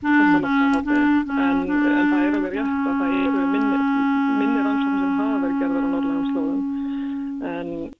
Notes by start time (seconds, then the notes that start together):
0.02 D4
0.41 C#4
0.83 D4
1.24 C#4
1.65 D4
2.51 C#4